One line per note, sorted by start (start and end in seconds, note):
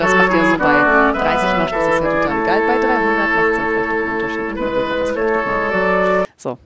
0.00 0.57 F#3
0.00 0.29 F#4
0.00 0.29 A4
0.00 0.58 C#5
0.29 0.58 E4
0.29 0.57 G#4
0.57 0.84 B3
0.57 0.86 D4
0.57 1.13 F#4
0.57 1.12 D5
0.84 1.12 A3
0.84 1.15 C#4
1.12 1.40 G#3
1.12 1.70 B3
1.12 1.70 B4
1.12 1.98 E5
1.40 1.68 F#3
1.70 2.27 E3
1.70 5.70 E4
1.70 1.99 A4
2.02 2.28 G#4
2.02 2.28 D5
2.27 4.56 A3
2.27 4.55 A4
2.27 4.57 C#5
4.55 5.15 G#3
4.55 5.12 B4
4.55 5.15 B4
5.15 5.43 A3
5.15 6.25 A4
5.15 5.70 C#5
5.45 5.72 G#3
5.70 6.25 F#3
5.70 6.25 F#4
5.70 6.25 D5